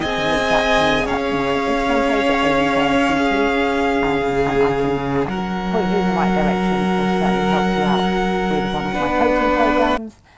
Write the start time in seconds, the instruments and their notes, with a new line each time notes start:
0.00 cello C4, viola G#4, violin D#5 G#5
1.05 cello C#4, violin C#5 F5
3.16 viola C#4, violin G#4
4.21 cello C#3
5.27 cello F#3, violin A#4 F#5
8.93 cello B3, viola D4, violin B4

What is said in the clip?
You can reach out to me at my Instagram page at Aileen Graham PT, um, and I can help point you in the right direction or certainly help you out with one of my coaching programs.